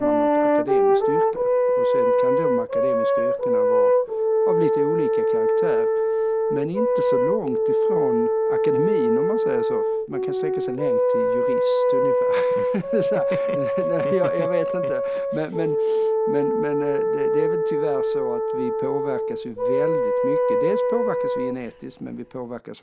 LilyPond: \new Staff \with { instrumentName = "horn" } { \time 4/4 \tempo 4 = 89 d'4 g'8 a'8 b'2 | cis''4 b'4 a'2~ | a'2 b'4 a'4~ | a'2. fis'4 |
b'2. cis''4~ | cis''2. a'4~ | a'1~ | a'4 b'2. | }